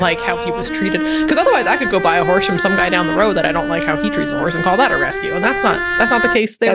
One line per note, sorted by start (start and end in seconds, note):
0.02 0.66 A#3
0.66 1.29 D#4
1.29 1.92 F4
1.93 2.56 G4
2.56 2.87 F4
2.87 3.19 D#4
3.20 4.46 D4
4.46 5.09 F4
5.09 5.73 G4
5.74 6.36 F4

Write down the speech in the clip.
like how he was treated. Because otherwise, I could go buy a horse from some guy down the road that I don't like how he treats a horse and call that a rescue, and that's not that's not the case there.